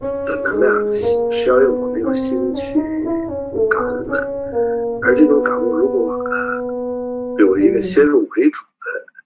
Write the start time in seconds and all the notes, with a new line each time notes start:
0.01 C#4
0.51 G#3
1.02 A#3
1.49 B3
2.04 C4
2.53 C#4
2.76 D#4
3.05 E4
3.28 C#4
3.55 A3
3.77 B3
4.08 C#4
4.52 A#3
5.03 B3
7.58 G3
7.82 F#3